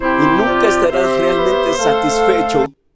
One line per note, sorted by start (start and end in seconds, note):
0.00 0.89 C3
0.00 0.43 E4
0.00 0.88 G4
0.00 0.43 C5
0.45 0.90 F4
0.45 0.89 D5
0.88 1.35 C4
0.88 1.79 G4
0.88 2.66 C5
0.88 1.77 E5
1.36 1.78 B3
1.77 2.66 A3
1.77 2.66 A4
1.77 2.66 F5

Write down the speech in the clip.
y nunca estarás realmente satisfecho